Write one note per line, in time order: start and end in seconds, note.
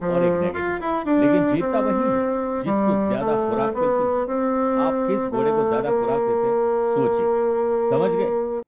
0.00 0.53 F3
0.53 0.80 F4
0.80 1.05 E4
1.05 1.58 D4
1.59 2.65 C4
2.65 3.18 G3
3.19 3.72 A3
3.73 4.26 B3
4.26 5.31 C4
5.31 5.84 A3
5.85 8.63 A#3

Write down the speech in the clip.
और एक नेगेटिव लेकिन जीतता वही है जिसको ज़्यादा खुराक मिलती है। आप किस घोड़े को ज़्यादा खुराक देते हैं, सोचिएगा। समझ गए?